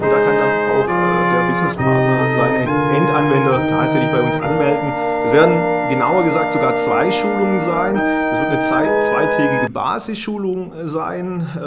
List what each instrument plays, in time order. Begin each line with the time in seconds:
0.00 tuba G#3, trombone D#4, horn G#4, trumpet C5
0.87 tuba F3, trombone F4, trumpet D5
1.76 tuba C3, trombone D#4, horn G4, trumpet D#5
2.17 horn A4
2.64 tuba D3, trombone F4, horn A#4, trumpet G#5
3.52 tuba D#3, trombone D#4, trumpet G5
4.41 tuba A#3, trombone D4, trumpet F5
7.94 tuba D#4, trombone D#4, trumpet G5
8.81 tuba G#3, horn B4, trumpet G#5